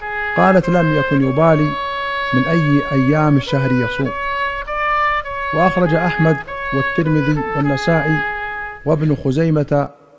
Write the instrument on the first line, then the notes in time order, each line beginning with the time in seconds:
oboe
0.00 G#4
0.62 C5
1.20 C#5
3.46 B4
4.04 C#5
4.66 D5
5.23 C#5
5.83 G#4
6.47 C#5
7.04 B4
7.35 A4
7.63 G#4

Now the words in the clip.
قالت لم يكن يبالي من أي أيام الشهر يصوم. وأخرج أحمد والترمذي والنسائي وابن خزيمة